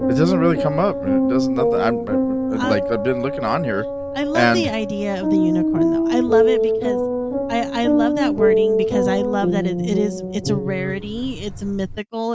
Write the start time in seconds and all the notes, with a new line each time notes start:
0.00 C4
0.54 C#4
1.04 C4
1.56 A#3
2.09 C4
2.63 C#4
5.22 D#4
5.75 E4
6.28 A3
6.81 B3
7.31 C#4
7.84 D4
8.37 A3
8.90 B3
9.41 F3
9.91 F#3
10.45 C#3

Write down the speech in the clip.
It doesn't really come up. It doesn't nothing. I'm I, uh, I- like I've been looking on here. I love the idea of the unicorn though. I love it because I I love that wording because I love that it, it is it's a rarity. It's mythical.